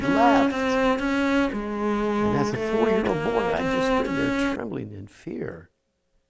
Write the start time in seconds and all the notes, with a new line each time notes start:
0.00 C#4
0.50 C4
0.99 C#4
1.52 G#3
2.54 A3
3.07 A#3
3.57 C4
4.05 C#4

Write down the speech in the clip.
left. And as a four year old boy, I just stood there trembling in fear.